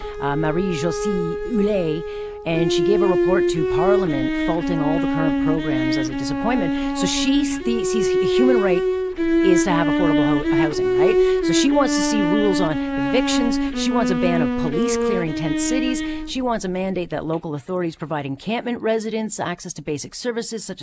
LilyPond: \new Staff \with { instrumentName = "viola" } { \time 4/4 \tempo 4 = 118 gis'1~ | gis'4 f'2 fis'4 | dis'4 cis'2 dis'4 | cis'2. fis'4~ |
fis'2 e'4 d'4~ | d'8 e'8 fis'4. e'8 d'4~ | d'4 cis'2 b4~ | b4 ais4 dis'2 | }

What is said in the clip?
uh, Marie-Josée Houle, and she gave a report to Parliament faulting all the current programs as a disappointment. So she sees human right is to have affordable ho- housing, right? So she wants to see rules on evictions. She wants a ban of police clearing tent cities. She wants a mandate that local authorities provide encampment residents access to basic services such